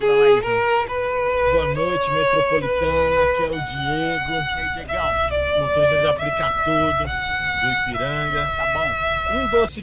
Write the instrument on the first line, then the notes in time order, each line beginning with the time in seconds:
violin
0.00 G#4
0.42 A#4
0.87 B4
1.75 C#5
2.60 B4
3.52 F#5
4.88 E5
5.30 D5
6.18 E5
7.06 F#5
7.93 E5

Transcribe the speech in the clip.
pra mais um. Boa noite, Metropolitana. Aqui é o Diego. E aí, Diegão? Motorista de aplica tudo. Do Ipiranga. Tá bom. Um doce